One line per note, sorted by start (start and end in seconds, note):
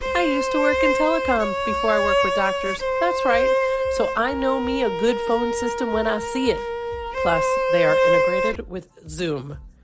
0.01 1.40 C5
1.40 2.79 C#5
2.79 4.17 C5
4.17 7.14 A#4
7.14 8.53 C5